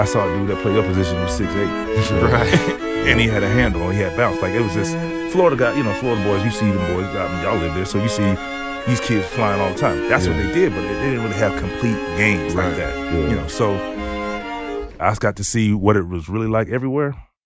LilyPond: <<
  \new Staff \with { instrumentName = "violin" } { \time 4/4 \tempo 4 = 129 b'4 cis''4 d''4 e''4 | cis''4 fis''4 e''4 fis''4 | gis''1 | a''4 gis''4. fis''8 f''4~ |
f''4 dis''4 f''4 g''4 | gis''4 ais''8 gis''8 fis''4 gis''4 | f''4 gis''2 f''4~ | f''4 dis''4 f''2 | }
  \new Staff \with { instrumentName = "violin" } { \time 4/4 fis'2. e'4~ | e'8 a'4 gis'8 a'4 fis'4 | b'1 | cis''4 dis''4 c''4 cis''4~ |
cis''4 c''4 cis''2 | dis''4 ais'2 gis'4~ | gis'1~ | gis'2 c''4 ais'8 gis'8 | }
  \new Staff \with { instrumentName = "viola" } { \time 4/4 d'4 cis'4 b2 | a8 cis'8 d'4 e'4 b4 | e'1~ | e'4 dis'4 gis'2~ |
gis'2. ais'4 | gis'4 f'4 dis'2 | cis'4 dis'8 cis'8 dis'4 cis'4~ | cis'4 dis'2 d'4 | }
  \new Staff \with { instrumentName = "cello" } { \time 4/4 b4 ais4 b4 gis4 | a4 b4 cis'4 dis'4 | e'2 e4 e'8 dis'8 | cis'4 c'4 gis4 cis'4~ |
cis'4 gis4 cis'4 c'8 ais8 | c'4 d'4 dis'4 c'4 | cis'4 c'2 cis'4~ | cis'4 c'4 gis4 ais4 | }
>>